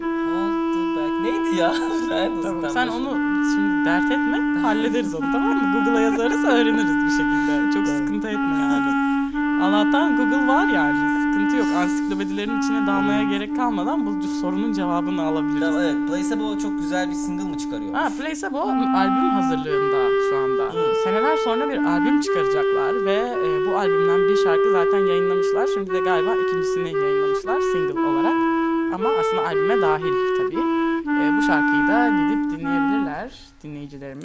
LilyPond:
\new Staff \with { instrumentName = "clarinet" } { \time 4/4 \tempo 4 = 58 e'2. d'4~ | d'4 cis'4 d'2 | cis'4 d'2. | cis'4 d'2.~ |
d'2 c'4 g'4 | a'4 d'8 g'4 fis'8 g'4~ | g'4 fis'4 g'8 fis'8 e'4 | a'8 g'8 fis'8 e'8 d'4. cis'8 | }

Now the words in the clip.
Hold the back neydi ya? Tamam sen onu şimdi dert etme. Hallederiz onu tamam mı? Google'a yazarız öğreniriz bir şekilde. Çok sıkıntı etme yani. Allah'tan Google var yani. Sıkıntı yok. Ansiklopedilerin içine dalmaya gerek kalmadan bu sorunun cevabını alabiliriz. Tamam evet Placebo çok güzel bir single mı çıkarıyor? Ha, Placebo albüm hazırlığında şu anda. Hmm. Seneler sonra bir albüm çıkaracaklar ve e, bu albümden bir şarkı zaten yayınlamışlar. Şimdi de galiba ikincisini yayınlamışlar single olarak. Ama aslında albüme dahil tabii. E, bu şarkıyı da gidip dinleyebilirler dinleyicilerimiz.